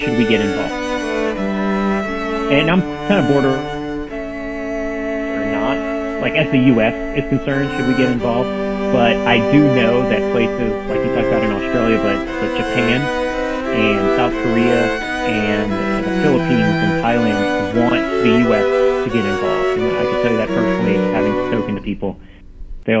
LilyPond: <<
  \new Staff \with { instrumentName = "violin" } { \time 4/4 \tempo 4 = 88 fis''2 e''2 | fis''2 e''2~ | e''2. fis''4 | d''1 |
c''4 e''4 fis''2 | e''4 fis''2 e''8 fis''8 | g''4 fis''4 e''2 | fis''8 e''8 d''4 cis''8 b'4. | }
  \new Staff \with { instrumentName = "violin" } { \time 4/4 a'4 b'2 a'4~ | a'1~ | a'1 | g'1~ |
g'2 c''4 b'4 | g'4 c''4 b'2~ | b'2~ b'8 a'8 b'4 | cis''4 b'4 ais'4 fis'4 | }
  \new Staff \with { instrumentName = "viola" } { \time 4/4 d'2. cis'4 | d'2 cis'2~ | cis'2. c'4 | b1 |
e'2. dis'4 | e'2 dis'4 e'4~ | e'4 d'4 e'8 fis'8 g'4 | fis'2 e'8 d'4. | }
  \new Staff \with { instrumentName = "cello" } { \time 4/4 d'8 cis'8 b8 a8 g4 a4 | d2 a2~ | a2. d4 | g1 |
c8. c'4~ c'16 b8 a8 b8 c'8~ | c'8 b8 a4 b8 a8 g8 fis8 | e4 b4 cis'4 b4 | ais4 b4 fis4 b,4 | }
>>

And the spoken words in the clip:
should we get involved? And I'm kind of border or not. Like, as the U.S. is concerned, should we get involved? But I do know that places like you talked about in Australia, but but Japan and South Korea and the Philippines and Thailand want the U.S. to get involved. And I Yeah. can tell you that personally, having spoken to people, they're